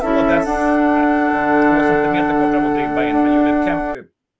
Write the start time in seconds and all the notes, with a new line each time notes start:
0.00 C#4 E4 A4 E5
0.44 D4 F#5
1.31 D3
3.12 D4